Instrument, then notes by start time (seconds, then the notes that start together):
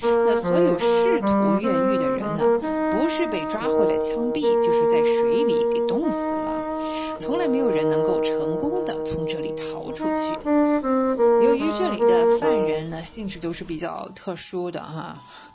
bassoon
0.02 A#3
0.42 F3
0.79 A#3
1.21 G3
1.62 C4
2.19 G#3
2.38 A#3
2.61 D#4
3.61 D#3
4.41 A#3
6.00 D#4
7.19 D#3
9.98 D#4
10.44 D4
10.82 C4
11.16 A#3
11.59 G#3
11.97 A#3
12.41 D#3